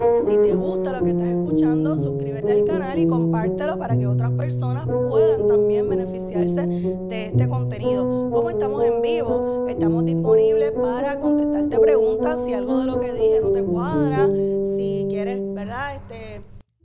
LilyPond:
\new Staff \with { instrumentName = "tuba" } { \time 4/4 \tempo 4 = 123 ais8 gis8 fis4 f4 dis4 | cis4 gis8 fis8 e4 fis4 | b,2 b8 a8 gis4 | fis4 f4 fis4 b,4 |
b4 ais8 gis8 ais4 b4 | e4 a4 b8 cis'8 d'4 | a4 b4 c'8 b8 a8 g8 | f8 d8 g2. | }